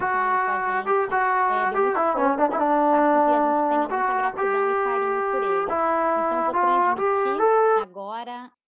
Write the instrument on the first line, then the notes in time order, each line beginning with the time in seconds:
trombone
0.00 F#4
0.86 G4
1.11 F#4
1.74 G4
1.95 E4
2.16 C#4
2.38 D4
2.51 E4
2.58 D4
3.90 F#4
4.37 G4
5.69 E4
6.53 F4
6.97 G4
7.39 A4